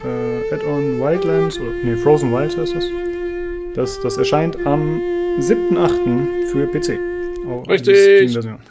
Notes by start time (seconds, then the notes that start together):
0.00 A4
1.13 G4
1.52 F4
3.80 G4
4.56 F4